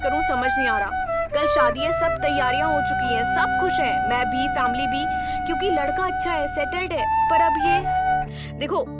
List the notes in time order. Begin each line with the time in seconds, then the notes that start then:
0.00 F#5
0.42 G5
0.89 F#5
1.06 E5
1.31 D5
1.76 E5
2.17 F#5
6.96 A5
7.58 G5
7.81 F#5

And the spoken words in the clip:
करूँ समझ नहीं आ रहा। कल शादी है सब तैयारियाँ हो चुकी हैं सब खुश हैं। मैं भी फैमिली भी क्योंकि लड़का अच्छा है सेटल्ड है। पर अब ये देखो